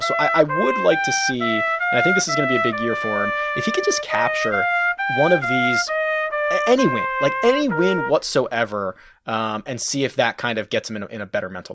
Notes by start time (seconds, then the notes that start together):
0.00 E5
0.48 C5
0.89 G5
1.39 E5
1.79 F5
2.27 E5
2.72 D5
4.08 D#5
4.51 F5
4.97 G5
5.41 F5
5.87 D#5
6.30 D5
6.77 C5
7.70 A#4